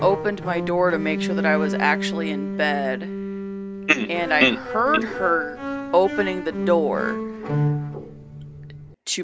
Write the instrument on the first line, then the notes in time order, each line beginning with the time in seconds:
double bass
0.00 D#3
0.43 F3
0.90 G3
4.19 C4
4.64 B3
4.85 A3
5.12 B3
5.56 C#4
6.04 D4
6.50 G3
6.97 A3
7.48 D3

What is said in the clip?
opened my door to make sure that I was actually in bed, and I heard her opening the door to